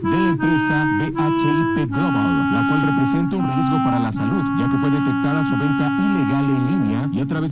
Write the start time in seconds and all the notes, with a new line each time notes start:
0.00 E4
0.36 D#4
1.11 E4
1.88 C#4
3.34 C4
4.12 C#4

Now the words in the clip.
de la empresa BHIP Global, la cual representa un riesgo para la salud ya que fue detectada su venta ilegal en línea y a través